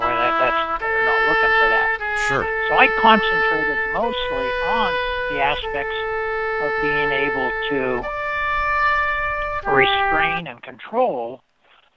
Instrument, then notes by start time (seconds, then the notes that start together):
oboe
0.00 E4
0.80 A4
1.99 G#4
2.40 A4
4.01 B4
5.62 A4
8.02 D5
9.63 G4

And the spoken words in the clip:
Where that that's they're not looking for that. Sure. So I concentrated mostly on the aspects of being able to restrain and control